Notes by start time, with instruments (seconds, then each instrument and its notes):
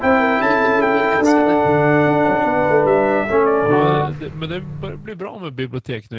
0.00 tuba C4, trombone E4, horn C5, trumpet G5
0.19 horn A#4
0.40 tuba C#4, horn A4, trumpet A5
0.81 trumpet G5
1.19 tuba D4, trombone D4
1.26 trumpet F#5
1.65 tuba D3
2.06 tuba D4
2.26 tuba C#4
2.44 tuba B3, horn B4
2.69 tuba A3
2.84 tuba G3, trumpet E5
3.26 tuba A3, trombone C#4, horn A4
3.45 trumpet D5
3.66 tuba D3, trombone F#4